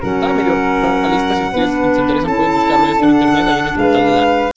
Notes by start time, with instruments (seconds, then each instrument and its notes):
0.00 tuba F#3, clarinet C#4, flute A#4, violin F#5
1.52 tuba B3, clarinet D4, flute B4
2.25 tuba C#4, clarinet E4, flute A4, violin A5
2.98 tuba D4, clarinet D4, violin F#5
3.75 tuba G#3, flute B4, violin F5